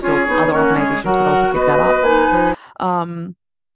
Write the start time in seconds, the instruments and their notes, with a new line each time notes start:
0.00 bassoon C#4, clarinet F4, oboe G#4, flute C#5
0.27 bassoon B3, clarinet D#4
0.50 bassoon A#3, clarinet C#4, oboe F#4
0.76 bassoon G#3, oboe G#4
1.03 bassoon F#3, clarinet F#4, oboe A#4, flute F#5
1.51 bassoon B3, oboe B4, flute D#5
2.01 bassoon A#3, clarinet D#4, flute G#5
2.31 bassoon F3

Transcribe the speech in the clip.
So other organizations could also pick that up. Um,